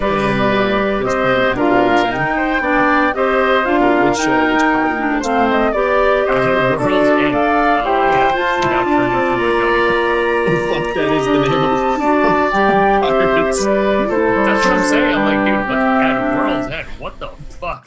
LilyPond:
<<
  \new Staff \with { instrumentName = "flute" } { \time 4/4 \tempo 4 = 115 d''2 dis''4 f''4 | g''2 dis''4 f''4 | g''2 f''8 dis''8 d''4 | dis''4 d''4 f''4 g''4 |
a''2 ais''2~ | ais''2 a''2 | g''4 e''4 d''4 c''4~ | c''4 b'4 e''2 | }
  \new Staff \with { instrumentName = "oboe" } { \time 4/4 b'2 c''4 ais'4~ | ais'8 c''8 d''4 c''4~ c''16 ais'8.~ | ais'2 c''4 d''4 | c''4 a'4 d''4 c''4~ |
c''4 d''2.~ | d''4 dis''2 d''4~ | d''4 c''4 b'4 a'4~ | a'4 g'2. | }
  \new Staff \with { instrumentName = "clarinet" } { \time 4/4 g'2. f'4 | dis'4 d'4 g'4 f'4 | dis'4. d'8 c'4 g'4~ | g'4 fis'4 a'4 g'4 |
f'1~ | f'4 g'2 fis'4 | g'2. e'4 | d'2 c'4 d'4 | }
  \new Staff \with { instrumentName = "bassoon" } { \time 4/4 g2 c'4 d'4 | dis'4 b4 c'4 d'4 | dis'2 a4 b4 | c'4 d'2 e'4 |
f'8 e'8 d'8 c'8 ais2~ | ais4 dis'8 d'8 c'4 d'4 | g4 c'4 g4 a8 g8 | fis8 d8 g4 c'2 | }
>>